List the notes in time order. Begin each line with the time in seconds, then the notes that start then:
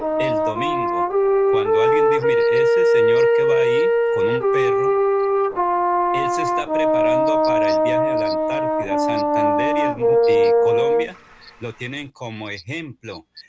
0.00 D#4
0.55 F4
1.10 G4
1.65 A4
2.21 A#4
4.40 G4
5.55 F4
6.66 D#4
8.86 D4
9.96 A#3